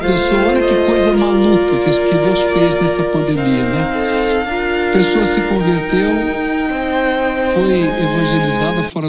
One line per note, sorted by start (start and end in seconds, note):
0.00 1.12 A3
0.00 3.34 F4
0.00 1.12 C5
0.00 0.56 F5
0.61 1.16 D#5
1.12 3.36 A#3
1.12 3.90 A#4
1.12 3.36 D5
3.35 4.45 C4
3.35 4.46 D#4
3.35 5.58 F5
3.93 4.47 A4
4.45 5.56 D4
4.45 5.58 F4
4.45 6.69 A#4
5.58 8.90 D#4
5.58 6.69 D#4
5.58 7.81 G5
6.69 7.79 C4
6.69 8.90 C5
7.79 8.90 G#3
7.79 8.90 G#5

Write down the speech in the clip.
pessoa, olha que coisa maluca que Deus fez nessa pandemia, né? A pessoa se converteu, foi evangelizada fora